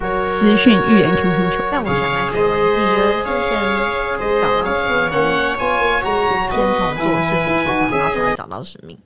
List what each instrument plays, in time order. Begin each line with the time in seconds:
0.00 tuba F#3, trombone F#4, viola A#4, oboe C#5
1.84 tuba C#3, trombone G#4, viola C#5, oboe F5
2.33 tuba G#3, viola C5, oboe D#5
3.25 tuba C#4, viola C#5, oboe F5
4.18 tuba G#3, viola C5, oboe D#5
4.64 tuba C#4, viola C#5, oboe F5
4.89 tuba B3
5.10 tuba A#3, trombone C#4, oboe F#5
5.58 tuba B3, trombone F4, oboe G#5
5.78 tuba A#3
6.01 tuba G#3, trombone F#4, oboe A#5
6.29 tuba F#3
6.49 tuba B3, viola B4, oboe D#5
6.95 tuba E3, trombone E4, oboe G#5
7.46 tuba E4
7.66 tuba D#4, trombone F#4
7.91 tuba C#4, trombone G#4, viola E5
8.14 tuba B3, viola D#5